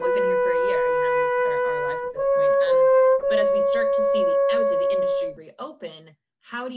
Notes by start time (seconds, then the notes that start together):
0.00 B4
2.15 C#5
2.65 C5
3.19 C#5